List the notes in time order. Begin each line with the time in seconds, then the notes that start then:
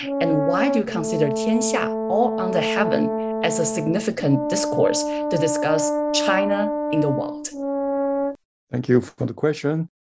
0.00 C#4
0.84 A3
4.19 D4
7.51 C#4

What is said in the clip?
And why do you consider 天下, all under heaven, as a significant discourse to discuss China in the world? Thank you for the question.